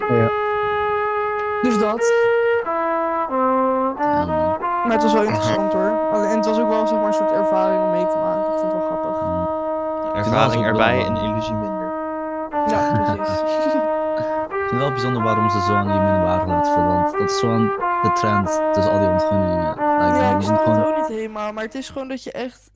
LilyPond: \new Staff \with { instrumentName = "trombone" } { \time 4/4 \tempo 4 = 91 gis'2. ais'4 | e'4 c'4 d'8 dis'8 f'8 d'8 | dis'1~ | dis'1~ |
dis'2. d'4 | dis'2 g'4 f'4 | dis'4 d'4 g'4 f'4 | dis'2 d'4 dis'4 | }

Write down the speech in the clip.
Ja. Dus dat. Damn, man. Maar het was wel interessant hoor. En het was ook wel zeg maar een soort ervaring om mee te maken. Ik vond het wel grappig. Mm. Ervaring erbij en illusie minder. Ja, precies. Ik vind het wel bijzonder waarom ze zo aan je minderwaardig laten voelen. Want dat is gewoon de trend tussen al die ontgunningen. Like, ja, ik snap gewoon... het ook niet helemaal. Maar het is gewoon dat je echt...